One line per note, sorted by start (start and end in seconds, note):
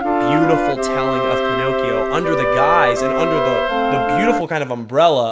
0.00 0.74 D4
0.00 0.75 F4
0.00 0.40 A4
0.00 0.73 F5
0.40 0.75 B4
0.74 2.20 C4
0.74 3.67 G4
0.74 2.22 C5
0.74 2.21 E5
2.21 2.94 B3
2.21 2.96 D5
2.21 2.94 D5
2.94 3.32 C4
2.94 4.41 C5
2.94 3.68 E5
3.32 3.68 B3
3.67 4.41 A3
3.67 4.04 C4
3.67 4.41 F5
4.04 4.41 D4